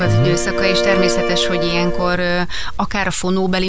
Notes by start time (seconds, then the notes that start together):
0.00 A#3 F4 D5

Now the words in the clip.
az uh-huh. időszaka, és természetes, hogy ilyenkor akár a fonóbeli